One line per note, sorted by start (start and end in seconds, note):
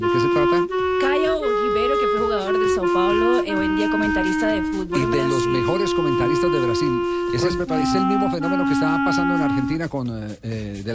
0.01 0.68 F4
0.68 1.37 F#4
1.39 2.44 G#4
2.44 2.79 F#4
2.79 3.45 F4
3.45 4.85 D#4
4.89 7.66 F4
7.66 8.36 C4
8.37 9.76 C#4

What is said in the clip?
¿De qué se trata? Caio Ribeiro, que fue jugador de Sao Paulo, eh, hoy en día comentarista de fútbol Y en de Brasil. los mejores comentaristas de Brasil. Es el, es el mismo fenómeno que estaba pasando en Argentina con eh, eh, De